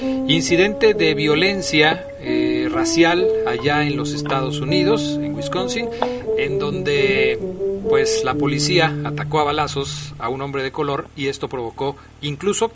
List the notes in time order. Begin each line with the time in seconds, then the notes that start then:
0.00 C4
0.48 C#4
0.93 G#3
1.35 C#4
2.25 D#4
2.73 E4
3.17 A3
3.65 D3
4.67 D4
5.34 C#4
5.57 B3
5.79 A#3
5.99 B3
6.25 A3
6.46 G3
6.71 F#3
6.96 G3
7.14 A3
7.40 F#3
7.58 G3
7.84 A3
8.31 D3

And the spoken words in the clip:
incidente de violencia eh, racial allá en los Estados Unidos, en Wisconsin, en donde pues la policía atacó a balazos a un hombre de color y esto provocó incluso